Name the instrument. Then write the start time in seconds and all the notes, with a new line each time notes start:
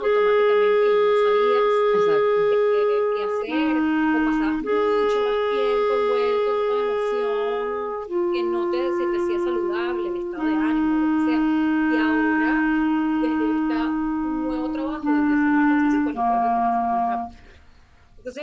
clarinet
0.00 G#4
3.47 D#4
4.63 G#4
8.08 F4
10.36 D#4
15.02 D4
16.13 A#3